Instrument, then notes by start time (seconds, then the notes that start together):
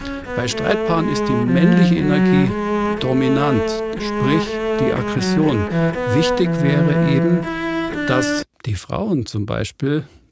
cello
0.00 C#4
0.25 B3
0.51 A3
0.97 G#3
1.47 F3
2.01 F#3
2.48 G#3
2.97 A3
3.98 G#3
4.46 A3
4.98 G#3
5.18 F#3
5.49 G#3
5.71 E3
5.94 B3
6.43 E3
7.42 E4
7.93 D4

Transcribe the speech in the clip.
Bei Streitpaaren ist die männliche Energie dominant, sprich die Aggression. Wichtig wäre eben, dass die Frauen zum Beispiel